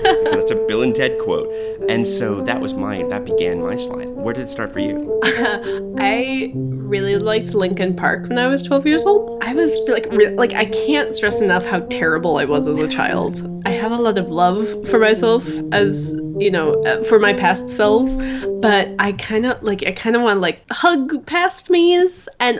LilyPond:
\new Staff \with { instrumentName = "tuba" } { \time 4/4 \tempo 4 = 101 a2. g4 | c'4 b8 a8 b4 cis'4 | d'8 a8 ais8 g8 c'4 c4 | f2. ais4 |
a4 g4 a4 ais4 | b4 c'4 f4 ais4~ | ais8 gis8 g8 f8 dis8 d8 dis8 g8 | a4 b4 c'4 g4 | }